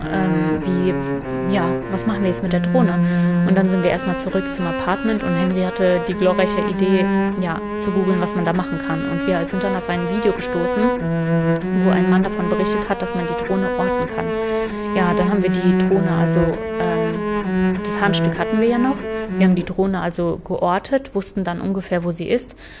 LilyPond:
\new Staff \with { instrumentName = "cello" } { \time 4/4 \tempo 4 = 98 dis4 cis4 c4 ais,4 | f2 ais8 c'8 cis'8 c'8 | cis'8 c'8 ais4 gis4 g4 | gis2 cis'4. b8 |
ais4 b4 e4 fis4 | gis4 ais4 b4 a4 | gis4 fis4 e4 a4 | gis8 fis8 gis8 e8 a8 gis8 a8 fis8 | }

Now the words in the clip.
Ähm, wie, ja, was machen wir jetzt mit der Drohne? Und dann sind wir erstmal zurück zum Apartment und Henry hatte die glorreiche Idee, ja, zu googeln, was man da machen kann. Und wir sind dann auf ein Video gestoßen, wo ein Mann davon berichtet hat, dass man die Drohne orten kann. Ja, dann haben wir die Drohne also, ähm, das Handstück hatten wir ja noch. Wir haben die Drohne also geortet, wussten dann ungefähr, wo sie ist.